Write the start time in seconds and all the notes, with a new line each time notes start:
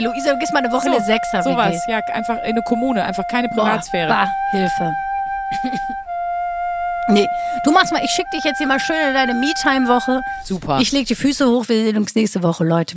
0.00 F5
3.85 G5
6.05 F5
8.24 G5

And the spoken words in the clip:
Luisa, du gehst mal eine Woche in So, eine Sechser-WG. Sowas, ja, einfach in eine Kommune, einfach keine Boah, Privatsphäre. Bah, Hilfe. Nee, du machst mal, ich schicke dich jetzt hier mal schön in deine Me-Time-Woche. Super. Ich leg die Füße hoch, wir sehen uns nächste Woche, Leute.